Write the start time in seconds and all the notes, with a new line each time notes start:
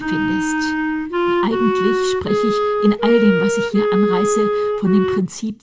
0.00 D#4
1.09 F4
1.48 F#4
2.23 G#4
2.98 A#4
3.72 G#4
4.82 F#4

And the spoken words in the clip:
findest. Und eigentlich spreche ich in all dem, was ich hier anreiße, von dem Prinzip